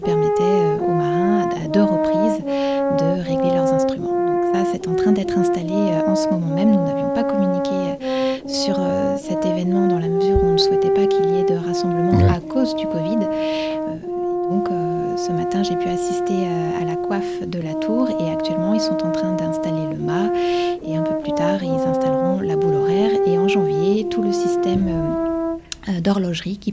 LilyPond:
\new Staff \with { instrumentName = "horn" } { \time 4/4 \tempo 4 = 75 gis'4 f'4 dis'4 cis'4 | c'4 f'4 fis'8 f'8 dis'4 | cis'2 c'8 cis'4 dis'8 | f'8 g'2 f'4 dis'8~ |
dis'4. f'2~ f'8~ | f'2 dis'2~ | dis'4 f'4 dis'8 d'8 c'4 | g'2 f'4 e'4 | }